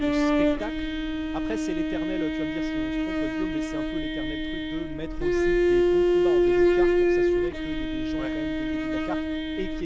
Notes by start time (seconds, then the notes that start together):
0.00 D4
0.59 D#4
5.20 F4
7.53 D#4